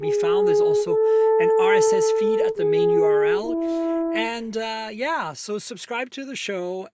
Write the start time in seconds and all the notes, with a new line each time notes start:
0.00 G#4
0.86 A4
2.56 G#4
3.44 E4